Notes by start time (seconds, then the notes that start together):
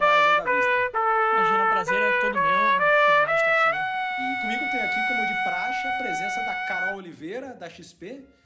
0.00 D5
0.45 B4
0.94 A4
1.86 B4
2.34 C#5
2.79 D5
3.26 E5
3.72 F#5